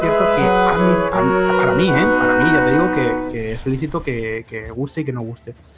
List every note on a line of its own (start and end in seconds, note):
0.00 0.38 G#3
0.00 1.12 G#4
0.00 1.11 B4
0.00 0.37 E5
0.37 0.74 F#3
0.37 0.74 F#5
0.74 1.11 E3
0.74 1.50 C#5
1.11 1.85 F#3
1.11 1.86 F#4
1.11 1.85 A#4
1.50 3.35 B4
1.85 3.34 B2
1.85 3.35 D#4
1.85 3.33 F#4